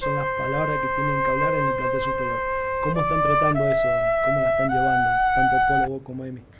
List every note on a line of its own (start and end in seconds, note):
0.01 2.94 C5
2.94 3.53 D5
3.53 4.68 E5
4.68 5.86 F#5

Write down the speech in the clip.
¿Son las palabras que tienen que hablar en el plantel superior? ¿Cómo están tratando eso? ¿Cómo la están llevando? Tanto Polo, vos como Emi.